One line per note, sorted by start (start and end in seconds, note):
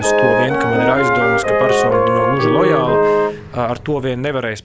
0.00 0.46 G#3
0.00 0.49 D#4
0.00 0.49 C5
0.00 0.48 G#5
0.46 0.70 A#3
0.46 0.73 C#4
0.46 0.96 A#4
0.46 0.95 F#5
0.72 0.94 C4
0.72 0.98 D#4
0.94 1.42 C#4
0.94 1.20 F4
0.94 1.19 G#4
0.94 1.43 F5
1.20 1.43 G4
1.20 1.42 A#4
1.42 1.88 G#3
1.42 1.67 G#4
1.42 2.37 C5
1.42 1.91 D#5
1.67 1.91 F#4
1.88 2.36 A#3
1.88 2.38 F4
1.88 2.85 C#5
2.38 2.86 D#3
2.38 2.86 G4
2.38 2.85 A#4
2.85 3.34 G#3
2.85 3.34 D#4
2.85 3.33 G#4
2.85 3.33 C5